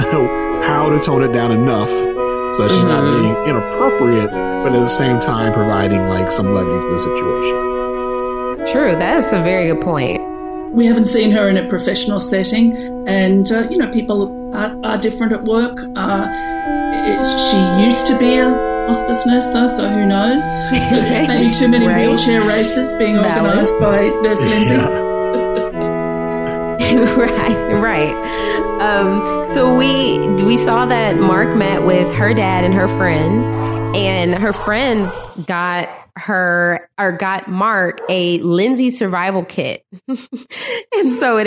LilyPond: <<
  \new Staff \with { instrumentName = "flute" } { \time 4/4 \tempo 4 = 56 cis''2 dis''4 e''4 | fis''4 e''4 dis''2 | e''4 fis''2.~ | fis''2. g''4~ |
g''4 fis''4. g''4. | gis''4 e''4 cis''4 dis''4 | e''2 cis''4 d''8 cis''8 | b'2 a'2 | }
  \new Staff \with { instrumentName = "saxophone" } { \time 4/4 gis'4 fis'4 b'2 | ais'4 gis'8 ais'8 b'2 | ais'8 a'8 fis'4 b'2~ | b'1 |
c''2 b'2~ | b'2 a'2 | gis'4 b'4 a'2~ | a'4 gis'4 e'2 | }
  \new Staff \with { instrumentName = "viola" } { \time 4/4 e'4 fis'2 gis'4 | cis'8 dis'8 e'4 fis'2 | e'4 dis'2.~ | dis'2. e'4~ |
e'2 dis'4 e'4~ | e'2. fis'4 | b4 e'2 d'8 e'8 | fis'4 e'8 d'8 cis'2 | }
  \new Staff \with { instrumentName = "tuba" } { \time 4/4 cis'8 b8 ais4 b8 ais8 gis4 | fis4 cis'4 b2 | cis'4 dis'4 b2~ | b2. e'8 d'8 |
c'8 b8 a4 b4 e4~ | e4 gis4 a4 fis4 | e4 gis4 a8 gis8 fis8 e8 | d4 e4 a,2 | }
>>